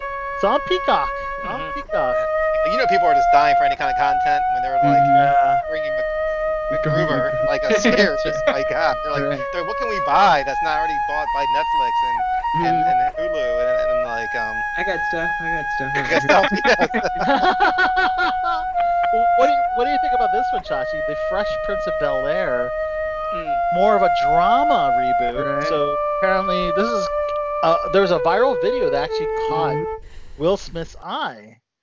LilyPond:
\new Staff \with { instrumentName = "flute" } { \time 4/4 \tempo 4 = 64 cis''2 dis''4 f''4 | fis''4 f''4 dis''2~ | dis''2 cis''4 gis''4 | ais''4 fis''16 ais''16 fis''8 dis''4 gis''4~ |
gis''2 fis''2 | f''4 fis''4 dis''2~ | dis''4 f''2 d''4~ | d''2 b'4 a'4 | }